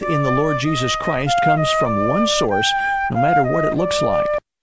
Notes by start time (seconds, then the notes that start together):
0.00 D5
0.62 D#5
1.25 F5
1.56 D#5
1.84 D5
2.50 G5
3.13 F5
3.43 D#5
3.77 D5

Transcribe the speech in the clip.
in the Lord Jesus Christ comes from one source, no matter what it looks like.